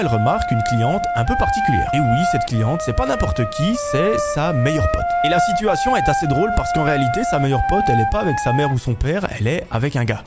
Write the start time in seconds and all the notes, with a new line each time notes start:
0.00 F5
1.25 G5
1.85 F5
2.51 D#5
3.73 D5
4.39 D#5
4.98 F5
5.64 G5
6.23 F5
7.49 G5
8.10 G#5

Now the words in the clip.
elle remarque une cliente un peu particulière. Et oui, cette cliente, c'est pas n'importe qui, c'est sa meilleure pote. Et la situation est assez drôle parce qu'en réalité, sa meilleure pote, elle est pas avec sa mère ou son père, elle est avec un gars.